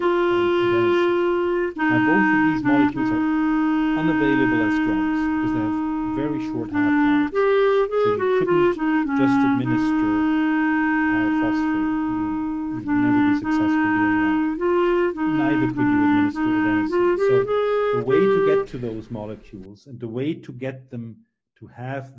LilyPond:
\new Staff \with { instrumentName = "clarinet" } { \time 4/4 \tempo 4 = 103 f'2. dis'4~ | dis'8 d'8 dis'2.~ | dis'2.~ dis'8 d'8~ | d'8 g'4 gis'8 fis'8 f'8 dis'8 cis'8~ |
cis'8 dis'2.~ dis'8~ | dis'2 d'4 dis'4~ | dis'4 f'4 dis'4 d'4 | dis'4 f'8 g'8 gis'4 g'4 | }